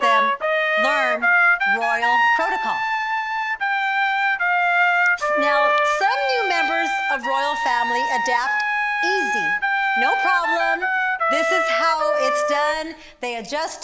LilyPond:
\new Staff \with { instrumentName = "trumpet" } { \time 4/4 \tempo 4 = 150 cis''4 dis''2 f''4 | g''8 gis''8 ais''4 a''2~ | a''4 g''2 f''4~ | f''4 d''2 g''4~ |
g''2 ais''2~ | ais''4 gis''2. | g''2 a''8 g''8 fis''4 | e''2 d''2 | }